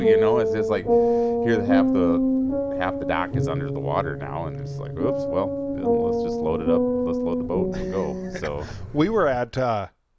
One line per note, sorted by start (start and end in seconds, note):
0.00 0.83 A3
0.86 1.67 A#3
1.67 2.48 C4
2.48 3.32 C#4
3.33 4.99 C#3
4.99 5.83 C#4
5.83 6.64 A#3
6.64 7.48 B3
7.54 8.37 F#3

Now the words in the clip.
You know, it's just like here half the half the dock is under the water now, and it's like, oops, well, let's just load it up. Let's load the boat and go. So we were at uh,